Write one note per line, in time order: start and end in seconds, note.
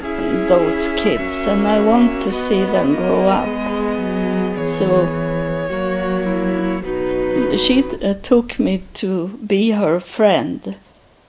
0.00 1.13 C#4
0.00 1.16 E4
0.00 1.15 G#4
0.00 2.29 E5
1.16 2.30 A#3
1.16 2.29 C#4
1.16 3.43 F#4
2.29 5.69 B3
2.29 2.86 B3
2.29 4.56 D#5
2.86 3.42 A#3
3.42 3.97 G#3
3.42 5.69 G#4
3.97 4.54 F#3
4.56 5.70 E3
4.56 6.82 C#5
5.69 6.82 F#3
5.69 6.83 A#3
5.69 6.25 F#4
6.25 6.81 E4
6.82 7.96 B2
6.82 7.96 F#3
6.82 7.97 D#4
6.82 7.97 B4